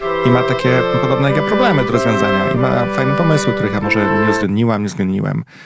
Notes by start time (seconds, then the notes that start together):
0.00 E3 G4 C5 E5
0.62 F3 A4 D5
1.27 G3 G4 B4
1.89 C4 C5 E5
2.54 G3 B4 D5
3.80 A3 E4 A4 C5